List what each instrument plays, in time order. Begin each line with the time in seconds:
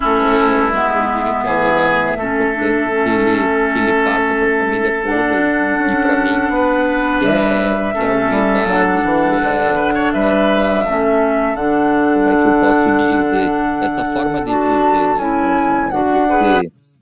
0.00 bassoon A3, clarinet C#4, oboe E4, flute A4
0.72 bassoon G#3, clarinet B3, flute E5
1.45 bassoon E3, oboe G#4
2.16 bassoon A3, clarinet C#4, oboe A4
2.54 clarinet D4
2.90 clarinet C#4
5.05 clarinet D4, bassoon D4, flute F#5
5.79 bassoon C#4
6.49 bassoon B3, oboe B4
7.22 bassoon G3, flute E5
7.93 bassoon A3, clarinet C#4, oboe A4
8.30 bassoon G3
8.65 bassoon F#3, clarinet D4, flute F#5
9.04 bassoon E3
9.41 bassoon D3
9.75 oboe B4
9.94 oboe C#5
10.12 bassoon G3, oboe B4, flute E5
10.84 bassoon A3, clarinet C#4, oboe A4
11.54 bassoon D3, clarinet D4, flute F#5
14.44 bassoon D4, clarinet F#4, flute A5
15.16 bassoon C#4, clarinet E4, flute G#5
15.90 bassoon D4, clarinet F#4, flute F#5
16.28 clarinet G#4, oboe B4